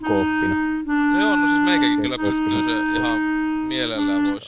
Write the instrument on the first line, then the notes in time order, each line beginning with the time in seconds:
clarinet
0.00 D#4
0.84 D4
2.14 D#4
3.93 D4